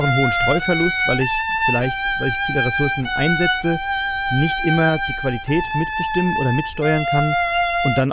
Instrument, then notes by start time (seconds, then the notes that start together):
violin
0.00 F5
0.59 F#5
1.19 A5
1.81 G5
3.04 F#5
3.63 G5
5.47 A5
6.81 F5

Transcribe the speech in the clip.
auch einen hohen Streuverlust, weil ich vielleicht, weil ich viele Ressourcen einsetze, nicht immer die Qualität mitbestimmen oder mitsteuern kann und dann